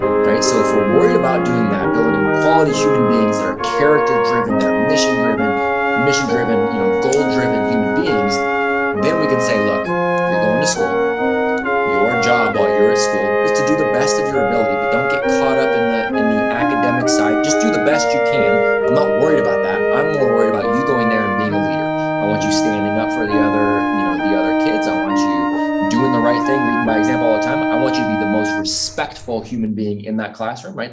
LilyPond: <<
  \new Staff \with { instrumentName = "trumpet" } { \time 4/4 \tempo 4 = 67 gis'2 ais'4 gis'4 | cis''4 dis''4 f''4 fis''4~ | fis''4 f''4 dis''4 gis''4 | fis''4 f''4 dis''2 |
f''4 g''4 gis''4 fis''4 | f''4 dis''2 d''4 | g''2 gis''4 g''4 | ais''4. gis''8 g''2 | }
  \new Staff \with { instrumentName = "horn" } { \time 4/4 dis'4 f'4 g'4 dis'4 | ais'4 gis'2 ais'4 | gis'2. c''4 | ais'4 gis'8 ais'8 c''2 |
cis''2 dis''8 f''8 dis''4 | d''4 dis''8 d''8 dis''8 c''8 ais'4~ | ais'1~ | ais'1 | }
  \new Staff \with { instrumentName = "trombone" } { \time 4/4 c'4. cis'4 dis'8 c'4 | f'4 dis'4 cis'2 | dis'4 cis'4 c'4 f'8 dis'8 | cis'8 dis'8 f'8 fis'8 gis'2~ |
gis'4 ais'4 gis'8 f'8 g'8 gis'8 | ais'2~ ais'8 gis'8 f'4 | dis'2 f'4 dis'4 | f'8 dis'8 f'4 dis'2 | }
  \new Staff \with { instrumentName = "tuba" } { \time 4/4 gis8 g8 f4 dis4 gis4 | ais4 c'4 cis'4 ais4 | c'4 cis'4 gis4 f4 | ais8 c'8 cis'4 gis2 |
cis'4 c'8 ais8 c'8 d'8 dis'4 | ais8 gis8 g4 gis4 ais4 | dis4 dis'4 d'4 dis'4 | d'2 dis'2 | }
>>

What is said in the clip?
Right. So if we're worried about doing that, building quality human beings that are character driven, that are mission driven, mission driven, you know, goal driven human beings, then we can say, look, you're going to school your job while you're at school is to do the best of your ability but don't get caught up in the in the academic side. Just do the best you can. I'm not worried about that. I'm more worried about you going there and being a leader. I want you standing up for the other you know the other kids. I want you doing the right thing. Leading by example all the time. I want you to be the most respectful human being in that classroom right?